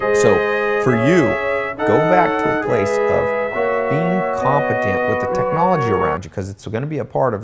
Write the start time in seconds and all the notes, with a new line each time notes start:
0.00 G#3 G#4 C5 D#5
0.88 C#4 C#5 E5
1.77 D#4 A4 D#5 F#5
2.22 C#5
2.41 D#5
2.60 G#3 G#4 B4
2.68 E5
3.53 A#3 F#4 C#5
4.39 B3 D#5
4.86 B4
5.30 F#3 C#5
5.72 A#4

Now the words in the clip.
So for you, go back to a place of being competent with the technology around you because it's going to be a part of